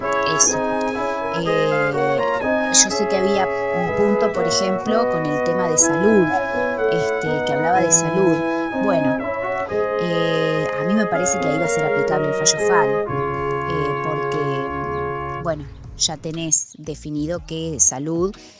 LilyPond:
<<
  \new Staff \with { instrumentName = "trumpet" } { \time 4/4 \tempo 4 = 124 cis''4 gis''2 dis''8 f''8 | fis''8 ais''8 gis''4 e''2~ | e''2 dis''2 | gis''2 fis''2 |
gis''2. e''4 | dis''2. f''4~ | f''4 dis''2 cis''4~ | cis''1 | }
  \new Staff \with { instrumentName = "horn" } { \time 4/4 gis'2~ gis'8 ais'8 c''4 | cis''4 dis''4 cis''2 | b'4 cis''4 b'2~ | b'4 cis''2 b'4~ |
b'2 dis''4 cis''4 | c''2. cis''4~ | cis''2 c''4 gis'4~ | gis'1 | }
  \new Staff \with { instrumentName = "trombone" } { \time 4/4 e'4 dis'4 e'4 gis'4 | fis'8 f'8 dis'4 gis'2~ | gis'4 fis'2. | e'2. dis'4 |
e'2 dis'4 e'8 fis'8 | gis'1 | ais'2 gis'4 f'4~ | f'1 | }
  \new Staff \with { instrumentName = "tuba" } { \time 4/4 cis'4 c'4 cis'4 gis4 | ais4 c'4 cis'2 | gis4 ais4 b2 | e'8 dis'8 cis'8 b8 a4 b4 |
e4 e'4 c'4 cis'4 | gis2. cis'8 c'8 | ais8 gis8 fis4 gis4 cis4~ | cis1 | }
>>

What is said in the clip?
eso. yo sé que había un punto, por ejemplo, con el tema de salud, este, que hablaba de salud. Bueno, eh, a mí me parece que ahí va a ser aplicable el fallo FAL, eh, porque, mm, bueno, ya tenés definido que salud